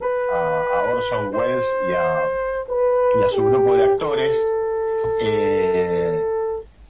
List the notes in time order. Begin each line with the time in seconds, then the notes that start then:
0.00 B4
1.32 C5
2.68 B4
3.32 G4
3.99 A4